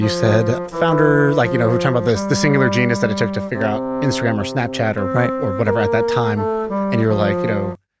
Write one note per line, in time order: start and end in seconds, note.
0.00 0.69 F3
0.71 1.41 E3
1.42 2.12 F3
2.13 3.52 G3
3.52 4.93 C3
4.95 5.64 C4
5.64 6.35 A#3
6.35 6.68 A3
6.68 7.04 G3
7.07 7.75 F3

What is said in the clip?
You said founder, like you know, we we're talking about this the singular genius that it took to figure out Instagram or Snapchat or Right. or whatever at that time, and you were like, you know,